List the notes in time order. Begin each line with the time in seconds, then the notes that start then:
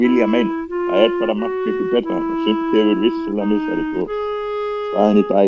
0.00 E4
0.67 F4
1.34 F#4
2.01 E4
3.35 D#4
4.04 G#4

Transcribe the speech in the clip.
vilja meina. Það er bara margt miklu betra og sumt hefur vissulega misvarist og staðin í dag